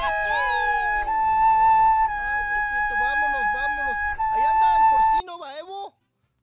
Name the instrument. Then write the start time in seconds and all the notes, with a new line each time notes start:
flute
0.00 G#5
1.04 A5
2.07 G#5
4.17 A5